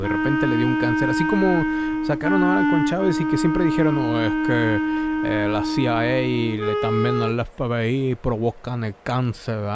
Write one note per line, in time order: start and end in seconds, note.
0.02 2.21 D#4
2.21 2.94 D4
2.94 6.57 D#4
6.57 7.30 G#4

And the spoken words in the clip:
De repente le dio un cáncer, así como sacaron ahora con Chávez y que siempre dijeron, es que eh, la CIA y también el FBI provocan el cáncer